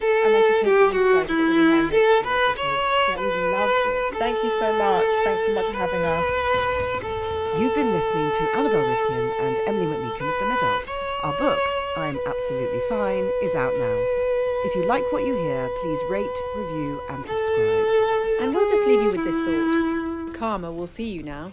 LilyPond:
\new Staff \with { instrumentName = "violin" } { \time 4/4 \tempo 4 = 94 a'4 g'8 fis'8 e'4 a'8 b'8 | cis''4 b'4. a'4.~ | a'4 b'2 a'4~ | a'1 |
b'4 cis''2 b'4~ | b'1~ | b'2. a'4~ | a'4 gis'4 e'2 | }